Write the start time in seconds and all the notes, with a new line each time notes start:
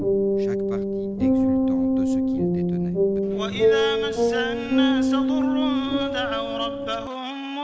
0.00 G3
1.19 C4
2.37 F3
2.94 G3
3.57 A3
4.15 A#3
4.70 C4
5.90 C#4